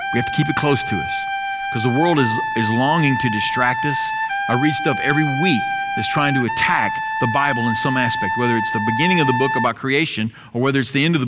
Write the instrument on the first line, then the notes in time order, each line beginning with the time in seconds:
trumpet
0.00 G5
2.15 A5
4.29 G5
6.47 A5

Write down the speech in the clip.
We have to keep it close to us because the world is, is longing to distract us. I read stuff every week that's trying to attack the Bible in some aspect, whether it's the beginning of the book about creation or whether it's the end of the